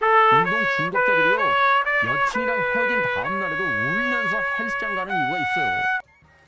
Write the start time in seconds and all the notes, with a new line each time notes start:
0.01 A4
0.44 C#5
0.94 B4
1.37 C#5
1.85 D5
2.06 C#5
2.33 B4
3.23 C#5
5.09 F#5